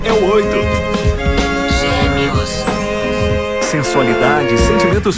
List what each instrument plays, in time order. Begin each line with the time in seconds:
0.00 cello G#3, viola G#4, violin C5 D#5
1.16 cello C#4, violin C#5 F5
1.75 cello C#3
2.33 cello G#3, violin C5 D#5
3.80 cello A3, viola F4, violin F5
4.35 cello A#3, violin A#4 C#5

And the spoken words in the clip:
é o 8. Gêmeos. Sensualidade e sentimentos